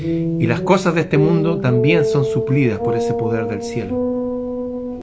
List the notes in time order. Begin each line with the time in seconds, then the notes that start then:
0.00 E3
0.55 F#3
1.11 G3
1.67 A3
2.78 A#3
3.88 B3